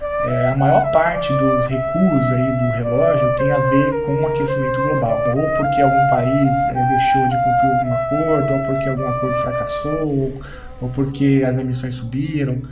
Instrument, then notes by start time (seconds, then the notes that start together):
flute
0.00 D5
0.27 E5
0.57 F#5
0.83 E5
1.12 D5
1.69 E5
2.82 D5
3.38 C5
3.91 A#4
4.47 C5
5.06 D5
5.35 D#5
5.62 F5
6.16 E5
6.44 F5
6.74 G5
7.30 F5
7.84 E5
8.96 D5